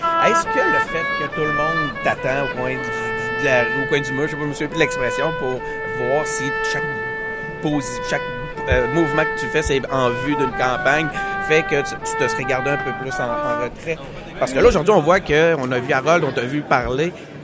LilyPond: \new Staff \with { instrumentName = "oboe" } { \time 4/4 \tempo 4 = 140 e'4 a'4 cis''4 d''4~ | d''8 cis''8 b'4 a'2~ | a'2. b'4~ | b'4 a'2.~ |
a'2 b'2 | a'2. b'4 | a'8 g'8 fis'4 g'2 | a'4 g'4. fis'8 d'4 | }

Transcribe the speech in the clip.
Est-ce que le fait que tout le monde t'attend au coin du, du- de la rue, au coin du mur, je sais pas, je me souviens plus de l'expression, pour voir si chaque chaque euh, mouvement que tu fais, c'est en vue d'une campagne, fait que tu, tu te serais gardé un peu plus en, en retrait. Parce que là, aujourd'hui, on voit qu'on a vu Harold, on t'a vu parler.